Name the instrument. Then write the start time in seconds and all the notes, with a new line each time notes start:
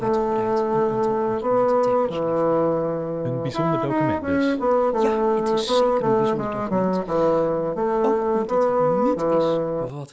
bassoon
0.00 A3
1.41 B3
2.09 E3
3.53 E4
3.88 D#4
4.21 C#4
4.59 B3
4.92 A3
5.66 B3
6.01 A3
6.37 G#3
6.69 F#3
7.06 E3
7.75 A3
8.47 B3
9.15 E3